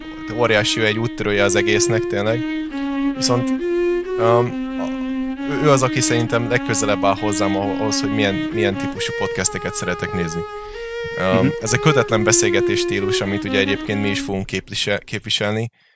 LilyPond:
\new Staff \with { instrumentName = "viola" } { \time 4/4 \tempo 4 = 134 dis'2. f'4~ | f'4 dis'4 cis'4 c'4 | f'4 fis'4 c'2 | cis'4 dis'4 cis'2 |
dis'4 cis'4. dis'8 f'8 cis'8 | ais'4 gis'2. | ais'2 gis'4 f'4~ | f'4 fis'8 dis'8 c'8 cis'16 dis'16 cis'4 | }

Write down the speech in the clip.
óriási egy úttörője az egésznek tényleg. Viszont um, a, ő az, aki szerintem legközelebb áll hozzám ahhoz, hogy milyen, milyen típusú podcasteket szeretek nézni. Um, mm-hmm. Ez egy kötetlen beszélgetés stílus, amit ugye egyébként mi is fogunk képviselni,